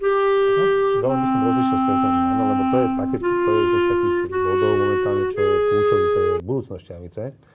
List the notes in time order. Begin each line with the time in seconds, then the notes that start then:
0.00 G4
1.04 C4
3.20 F4
4.29 F#4
5.33 G#4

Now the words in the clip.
Aha. Veľmi by som rozlišil sezónu, áno, lebo to je, také, to je jeden z takých bodov momentálne, čo je kľúčový pre budúcnosť Šťavnice,